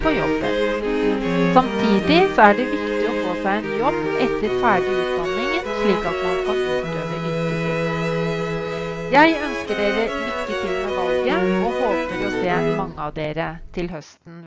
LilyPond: <<
  \new Staff \with { instrumentName = "violin" } { \time 4/4 \tempo 4 = 149 ais'4 c''4 gis'4 cis''4 | dis''2 c''2~ | c''4 ais'2 dis''4~ | dis''4 fis''4 e''2 |
dis''4 e''2.~ | e''2. gis''4 | fis''4 e''4 fis''8 e''8 dis''4 | cis''4 dis''8 e''8 fis''4 e''4 | }
  \new Staff \with { instrumentName = "violin" } { \time 4/4 g'4 gis'4 dis'4 gis'4 | ais'4 g'4 gis'2~ | gis'4 g'8 f'8 g'4 fis'4~ | fis'4 cis''4 b'4 cis''4 |
b'1~ | b'2.~ b'8 cis''8 | dis''4 cis''2 b'4 | ais'4 b'4. a'8 gis'4 | }
  \new Staff \with { instrumentName = "viola" } { \time 4/4 dis'2 c'2 | ais4 dis'2.~ | dis'2. fis'4~ | fis'2 gis'4 fis'4~ |
fis'4 gis'2.~ | gis'1~ | gis'2 fis'2~ | fis'4. e'8 dis'4 b4 | }
  \new Staff \with { instrumentName = "cello" } { \time 4/4 dis4 gis4. g8 f4 | g4 f8 dis8 gis2~ | gis4 dis2 b,4 | b4 ais4 gis4 ais4 |
b4 e2.~ | e2. e'4 | c'4 cis'8 b8 ais4 b4 | fis4 b4 b,4 e4 | }
>>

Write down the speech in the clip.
på jobben. Samtidig er det viktig å få seg en jobb etter ferdig utdanningen, slik at man kan utøve yrket sitt. Jeg ønsker dere lykke til med valget og håper å se mange av dere til høsten